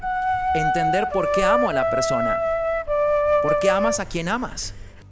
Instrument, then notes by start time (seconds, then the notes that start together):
flute
0.00 F#5
1.11 D5
1.70 E5
2.86 D5